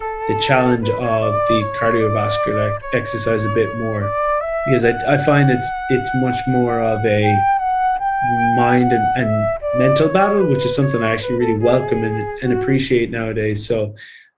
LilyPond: \new Staff \with { instrumentName = "flute" } { \time 4/4 \tempo 4 = 150 a'2 b'8 cis''8 d''4 | cis''4 d''2 cis''4~ | cis''2 d''4 e''4 | fis''1~ |
fis''2 g''4 fis''4 | g''2 fis''4 e''4 | d''4 cis''4 b'4 cis''4 | b'8 a'8 gis'2 fis'4 | }